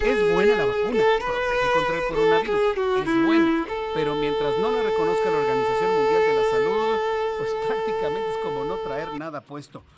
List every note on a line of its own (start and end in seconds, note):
0.00 0.91 G#4
0.92 1.20 A4
1.20 2.12 B4
2.14 2.45 A4
2.46 2.76 G#4
2.76 3.05 F#4
3.05 3.66 E4
3.68 9.18 A4